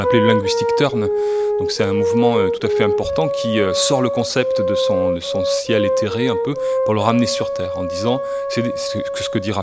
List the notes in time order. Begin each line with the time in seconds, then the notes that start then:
0.01 B4
0.42 A#4
0.88 G#4
1.76 A#4
2.59 G#4
3.01 C#5
4.33 C5
5.20 C#5
5.65 C5
6.07 A#4
6.52 C5
6.95 C#5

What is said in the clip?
appelait le linguistic turn. Donc c'est un mouvement euh, tout à fait important qui euh, sort le concept de son, ciel éthéré un peu pour le ramener sur Terre en disant, c'est ce que dira